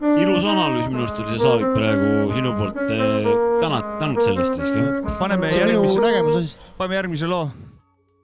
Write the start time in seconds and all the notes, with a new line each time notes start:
0.00 D4
0.44 D#4
0.92 G#3
1.37 A#3
1.59 C4
1.84 C#4
2.27 G#3
2.74 C#4
2.98 C4
3.23 A#3
3.67 G#3
4.14 A#3
4.35 C4
4.57 C#4
5.03 G#3
5.29 F#3
5.48 F3
5.94 A#3